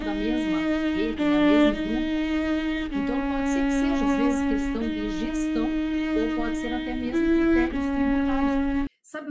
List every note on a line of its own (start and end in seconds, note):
0.00 1.16 D#4
1.18 1.73 D4
1.73 2.89 D#4
2.90 4.79 C#4
4.80 7.12 D#4
7.12 7.70 E4
7.71 8.87 C#4